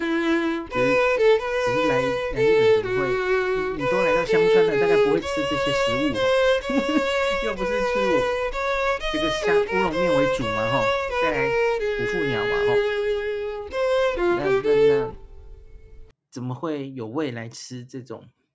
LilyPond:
\new Staff \with { instrumentName = "violin" } { \time 4/4 \tempo 4 = 127 e'4. b'4 a'8 b'4~ | b'4 a'4 fis'2 | b'4 a'4 gis'4 cis''4~ | cis''4 c''4 cis''2 |
b'2 cis''4 dis''4 | gis'8 ais'8 c''4 cis''4. b'8 | ais'4 gis'2.~ | gis'4 c''4 f'8 g'8 a'4 | }